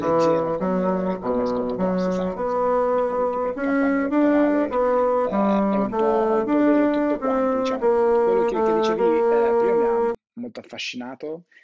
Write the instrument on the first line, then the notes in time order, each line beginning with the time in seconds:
bassoon
0.00 E3
0.59 F#3
1.21 B2
1.77 F#3
2.35 B3
3.56 C#4
4.10 D4
4.70 B3
5.30 G3
5.91 A3
6.45 D4
7.20 C4
7.80 A#3
8.52 A3
8.97 A#3